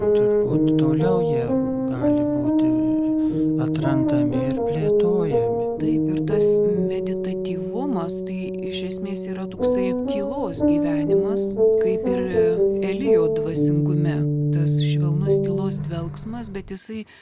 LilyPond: \new Staff \with { instrumentName = "tuba" } { \time 4/4 \tempo 4 = 122 gis4 dis4 ais4 c'4 | d'4 dis'4.~ dis'16 dis4 dis'16~ | dis'16 d'8 c'8 ais8 gis4 ais4 dis16~ | dis8. gis4 fis2~ fis16~ |
fis2.~ fis8 b8~ | b8 cis'4 d'4 g4 a8~ | a8 b8 a8 g4 a4 d8~ | d2. g4 | }